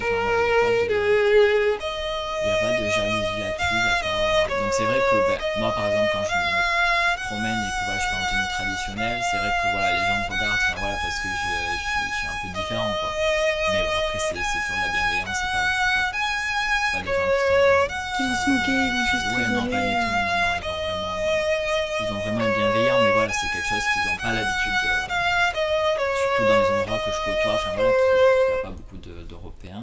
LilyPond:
\new Staff \with { instrumentName = "violin" } { \time 4/4 \tempo 4 = 67 ais'4 gis'4 dis''2 | f''8 dis''8 cis''4 dis''4 f''4 | fis''2 f''4. fis''8 | gis''2 dis''2 |
gis''4 fis''4 gis''4 cis''4 | fis''2 f''4 dis''4~ | dis''4 cis''4 gis''4 fis''4 | f''8 dis''8 cis''4 dis''4 c''4 | }